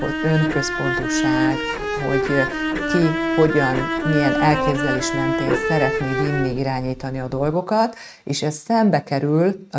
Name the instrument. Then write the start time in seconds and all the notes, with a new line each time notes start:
cello
0.00 D#4
0.53 F4
1.02 D#4
1.51 A#4
1.76 G#4
2.00 G4
2.28 F4
2.51 D#4
2.79 D4
3.01 E4
3.49 F4
3.79 E4
4.01 D4
4.51 C4
4.75 D4
4.98 E4
5.54 A4
6.00 G4
6.26 F#4